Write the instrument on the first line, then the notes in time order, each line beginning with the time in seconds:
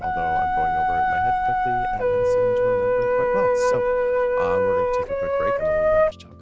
flute
0.00 F#5
1.99 B4
5.07 C#5
5.58 D#5